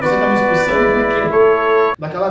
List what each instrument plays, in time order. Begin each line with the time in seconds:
0.00 tuba B3, trombone F#4, horn B4, trumpet D5
0.68 tuba G#3, trombone E4
1.31 tuba A3, horn A4, trumpet C#5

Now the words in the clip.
você está me expulsando por quê? Daquela